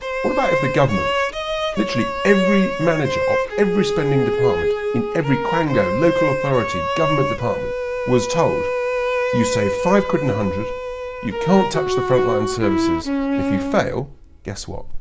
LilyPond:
\new Staff \with { instrumentName = "violin" } { \time 4/4 \tempo 4 = 138 c''2 cis''4 dis''4 | cis''2. c''4 | gis'1 | ais'4 c''2 cis''4~ |
cis''4 b'2.~ | b'1~ | b'2 ais'4 fis'4~ | fis'4 e'4 cis'2 | }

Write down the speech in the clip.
What about if the government, literally every manager of every spending department in every quango, local authority, government department was told you save five quid in a hundred, you can't touch the frontline services, and if you fail, guess what?